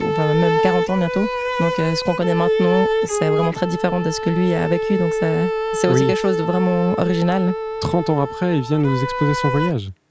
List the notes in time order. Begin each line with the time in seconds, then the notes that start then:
0.00 A4
0.87 B4
2.21 A4
3.08 G#4
3.54 A4
8.83 B4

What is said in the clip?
ou enfin même 40 ans bientôt. Donc euh, ce qu'on connaît maintenant, c'est vraiment très différent de ce que lui a vécu. Donc c'est aussi Oui. quelque chose de vraiment original. 30 ans après, il vient nous exposer son voyage.